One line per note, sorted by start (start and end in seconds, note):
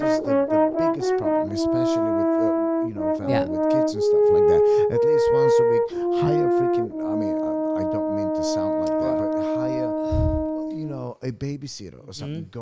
0.00 0.23 D#4
0.24 0.47 C#4
0.47 0.72 D#4
0.74 0.98 E4
0.99 1.22 F#4
1.22 1.46 D#4
1.47 2.94 E4
2.95 3.20 D#4
3.21 3.45 C#4
3.45 3.93 D#4
3.93 4.92 G#4
4.92 5.90 A#4
5.90 6.89 F4
6.89 11.06 D#4